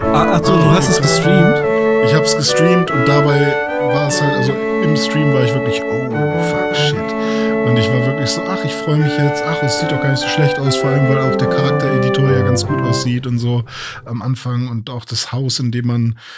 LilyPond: <<
  \new Staff \with { instrumentName = "trumpet" } { \time 4/4 \tempo 4 = 147 a'8 b'8 cis''4 d''8 e''8 fis''4 | e''2 d''4 e''4 | fis''4 g''16 fis''16 g''8 a''4 e''4~ | e''2. fis''4~ |
fis''4 e''2.~ | e''2 fis''2~ | fis''4 g''4 e''2 | d''2. c''4 | }
  \new Staff \with { instrumentName = "horn" } { \time 4/4 e'4 a'4. cis''8 d''4 | cis''2 b'4 a'4~ | a'4 b'4 a'2~ | a'1~ |
a'1~ | a'1~ | a'4 b'4 g'4 a'4~ | a'4 g'4. f'8 e'4 | }
  \new Staff \with { instrumentName = "horn" } { \time 4/4 cis'8 d'8 e'4 a8 g'8 a'4~ | a'2 fis'4 e'4 | d'2. cis'4~ | cis'2. d'4~ |
d'4 cis'2.~ | cis'2 d'2~ | d'2 c'2~ | c'2 b4 g4 | }
  \new Staff \with { instrumentName = "double bass" } { \time 4/4 a4. g8 fis8 e8 d4 | a2 b4 cis'4 | d'4 b4 fis8 g8 a4~ | a2. d8 e8 |
fis8 d8 a2.~ | a2 d'2 | c'4 b4 c'8 b8 a8 g8 | f8 d8 g4 g,4 c4 | }
>>